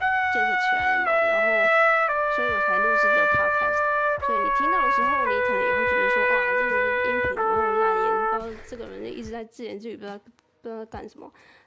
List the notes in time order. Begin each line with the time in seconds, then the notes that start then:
0.00 F#5
1.05 E5
2.08 D5
4.21 C#5
5.25 B4
7.37 A4